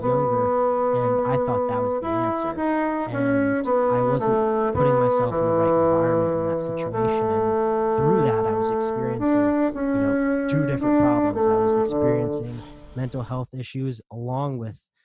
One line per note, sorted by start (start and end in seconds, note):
0.00 2.01 B3
2.01 2.55 E4
2.56 3.10 D#4
3.12 3.64 C#4
3.64 4.18 B3
4.19 4.73 A3
4.73 5.28 B3
5.29 6.91 E3
6.91 9.18 A3
9.18 9.72 D4
9.73 10.80 C#4
10.80 11.33 D4
11.33 11.87 A3
11.87 12.42 D3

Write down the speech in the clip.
younger. And I thought that was the answer. And I wasn't putting myself in the right environment in that situation. And through that, I was experiencing, you know, two different problems. I was experiencing mental health issues along with